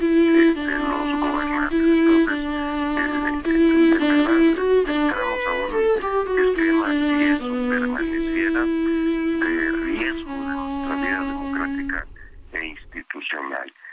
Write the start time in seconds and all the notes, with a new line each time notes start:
0.00 E4
0.55 D4
1.71 E4
2.28 D4
3.45 E4
3.99 D4
4.26 E4
4.56 F#4
4.86 D4
5.14 B4
5.71 A4
6.02 G4
6.26 F#4
6.56 E4
6.84 D4
7.39 B3
7.98 E4
10.26 C#4